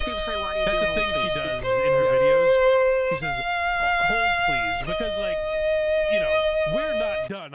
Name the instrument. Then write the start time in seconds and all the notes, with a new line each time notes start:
violin
0.00 D#5
1.63 C5
3.21 F5
4.86 D#5